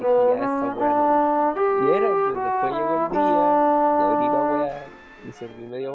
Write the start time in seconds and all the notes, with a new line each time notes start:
0.00 B3
0.37 C#4
0.78 D4
1.55 G4
2.34 F#4
2.71 E4
3.13 D4